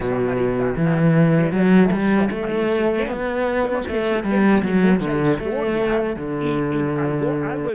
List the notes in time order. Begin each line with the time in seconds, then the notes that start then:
0.00 B2
0.77 E3
1.51 F#3
1.91 G3
2.30 A3
3.07 B3
3.87 A3
4.23 G3
4.62 F#3
5.00 D3
5.39 A3
6.16 D3